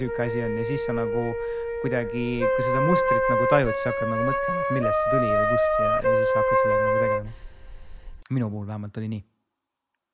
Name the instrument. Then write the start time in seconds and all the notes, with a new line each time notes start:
flute
0.00 A#4
2.40 C5
3.64 C#5
4.81 D#5
6.03 C5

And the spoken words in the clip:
sihuke asi on ja siis sa nagu kuidagi, kui seda mustrit nagu tajud, siis hakkad nagu mõtlema, et millest see tuli või kust ja, ja siis hakkad sellega nagu tegelema. minu puhul vähemalt oli nii